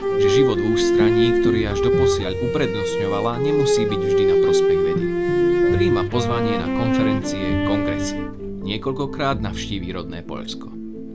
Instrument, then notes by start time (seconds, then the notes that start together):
viola
0.00 G4
0.54 F4
1.69 G4
2.20 A#4
3.34 G#4
3.89 G4
4.99 F4
6.11 A#3
6.64 C4
7.22 D4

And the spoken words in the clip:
že život v ústraní, ktorý až doposiaľ uprednostňovala, nemusí byť vždy na prospech vedy. Príjima pozvanie na konferencie, kongresy. Niekoľkokrát navštíví rodné Poľsko.